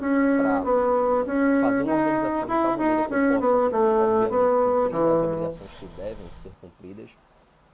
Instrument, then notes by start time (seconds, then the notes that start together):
bassoon
0.00 C#4
0.63 B3
1.26 C#4
1.85 D#4
2.47 E4
2.78 D#4
3.09 C#4
3.40 B3
3.71 A3
4.29 B3
4.91 E3